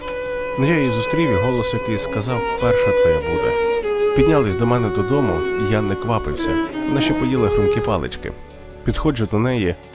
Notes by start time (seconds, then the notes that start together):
0.00 B4
2.27 A#4
2.59 B4
3.21 A#4
3.82 G#4
4.47 F#4
6.37 E4
6.73 D#4
7.34 G#4